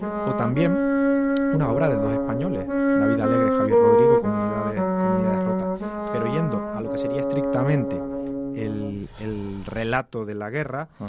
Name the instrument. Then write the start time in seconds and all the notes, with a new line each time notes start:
bassoon
0.00 G#3
0.52 C#4
1.60 C#3
2.66 C#4
3.21 C4
3.69 A#3
4.21 G#3
4.75 F#3
5.79 G#3
6.81 C#3